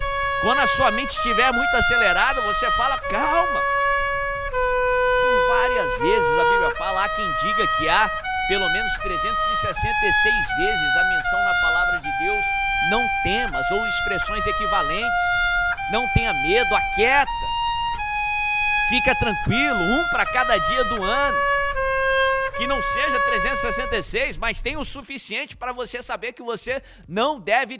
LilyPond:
\new Staff \with { instrumentName = "oboe" } { \time 4/4 \tempo 4 = 80 cis''4. dis''8 f''4 dis''4 | cis''2 b'2 | ais'4 dis''2 fis''4 | dis''4 gis''4 fis''4 f''4 |
g''2 f''4 dis''4 | f''4 g''2 ais''4 | gis''2 f''4 dis''4 | cis''4 c''4 cis''2 | }